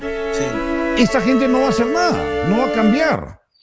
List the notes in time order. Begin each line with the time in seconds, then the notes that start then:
0.00 C#4 A4 E5
0.52 E4 B4
1.05 A3 A4 C#5
2.10 D4 D5 F5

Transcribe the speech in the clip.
Sí. Esta gente no va a hacer nada, no va a cambiar.